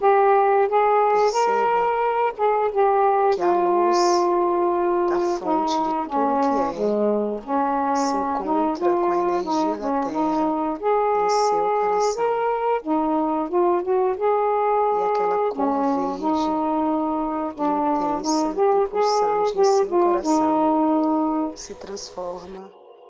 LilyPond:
\new Staff \with { instrumentName = "saxophone" } { \time 4/4 \tempo 4 = 89 g'4 gis'4 ais'4. gis'8 | g'4 f'2. | dis'4 cis'4 gis4 cis'4~ | cis'8 dis'8 f'4 dis'8 cis'8 dis'4 |
gis'2 ais'4 dis'4 | f'8 fis'8 gis'2 cis'4 | dis'2 d'4 dis'8 g'8 | gis'4 g'8 f'8 dis'2 | }